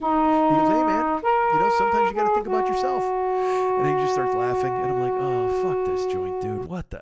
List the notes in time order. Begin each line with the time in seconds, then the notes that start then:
0.01 D#4
1.22 A#4
2.12 G#4
2.43 F#4